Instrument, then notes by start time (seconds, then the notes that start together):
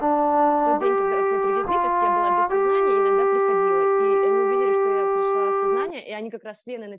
trombone
0.00 D4
0.80 G4
1.66 F4
2.49 G4